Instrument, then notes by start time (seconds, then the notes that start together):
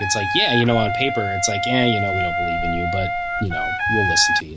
trumpet
0.00 G#5
0.66 F5
3.50 F#5
3.79 G#5